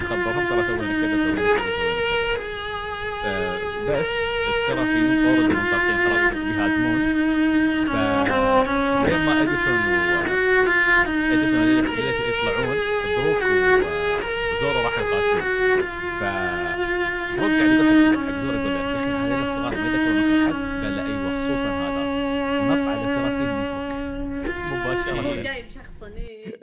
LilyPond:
\new Staff \with { instrumentName = "cello" } { \time 4/4 \tempo 4 = 76 f'4 dis'8. gis'16 ais'4 gis'4~ | gis'4 ais'4 dis'4 f'4 | dis'2 cis'8 c'8 cis'8 dis'8 | f'4 fis'8 f'8 dis'4 ais'4 |
gis'4 fis'8 gis'8 ais'4 gis'8 fis'8 | f'2 dis'4 cis'4~ | cis'4 dis'4 cis'2~ | cis'2. f'4 | }